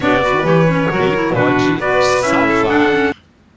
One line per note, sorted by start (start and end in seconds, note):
0.00 0.43 B3
0.00 0.20 D4
0.00 0.22 C#5
0.00 0.46 D5
0.21 0.44 F#4
0.21 0.90 B4
0.43 0.88 E3
0.43 0.66 G4
0.43 1.34 C#5
0.67 0.90 C#4
0.90 1.33 F#3
0.90 1.12 F#4
0.90 1.35 A#4
1.13 1.35 E4
1.33 1.78 B2
1.33 1.80 D4
1.33 1.79 F#4
1.33 1.79 B4
1.78 2.22 B3
1.78 2.24 F#4
1.78 2.46 B4
1.78 2.21 D5
2.21 2.67 C#4
2.21 2.68 E4
2.21 2.66 E5
2.47 3.12 A4
2.68 2.90 D4
2.68 3.12 D4
2.68 3.12 F#5
2.91 3.12 C#4